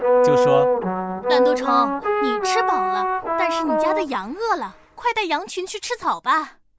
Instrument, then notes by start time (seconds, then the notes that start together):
trombone
0.00 B3
0.82 F#3
1.22 B3
1.61 C#4
2.04 G#4
2.41 F#4
3.26 E4
3.66 D#4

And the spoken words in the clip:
就说：“懒惰虫，你吃饱了，但是你家的羊饿了，快带羊群去吃草吧。”